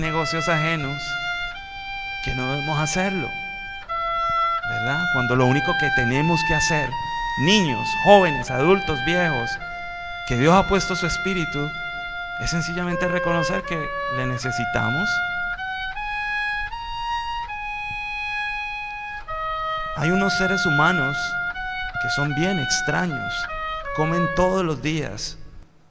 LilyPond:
\new Staff \with { instrumentName = "oboe" } { \time 4/4 \tempo 4 = 78 e''4 f''4 g''2~ | g''4 e''4 f''4 g''4 | a''4 ais''4 a''4 g''4~ | g''8 f''2.~ f''8~ |
f''8. c''4 cis''4 f''4~ f''16~ | f''16 fis''8 gis''4 ais''4 gis''4~ gis''16~ | gis''4 dis''4 f''2 | fis''8 f''8 fis''4 f''8 dis''8 cis''4 | }